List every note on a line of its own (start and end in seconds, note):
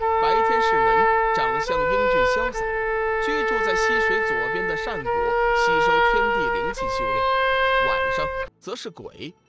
0.00 1.66 A4
1.66 2.51 B4
2.53 5.04 A4
5.04 6.73 A#4
6.76 8.45 C5